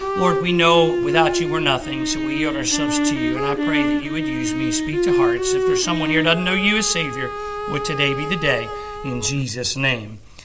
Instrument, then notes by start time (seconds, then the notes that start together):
viola
0.00 G4
0.46 F4
1.80 D#4
2.71 D4
3.15 D#4
3.35 G#4
3.57 D4
4.03 D#4
4.93 F4
5.36 F#4
5.84 D#4
6.28 G#4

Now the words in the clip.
Lord, we know without you we're nothing, so we yield ourselves to you. And I pray that you would use me, speak to hearts. If there's someone here doesn't know you as Savior, would today be the day? In Jesus' name,